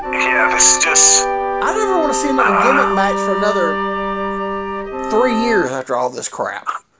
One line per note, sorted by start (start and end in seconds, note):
0.00 0.82 C4
0.00 0.81 F#4
0.00 1.64 D5
0.00 0.82 A5
0.82 1.64 B3
0.82 5.67 G4
0.82 1.65 G5
1.65 2.44 C4
1.65 2.44 D#5
1.65 2.44 A5
2.44 4.87 G3
2.44 4.85 D5
2.44 4.87 A#5
4.85 5.67 C4
4.85 5.66 D#5
4.91 5.67 A5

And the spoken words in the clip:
Yeah, this is just I never want to see another gimmick ah. match for another three years after all this crap.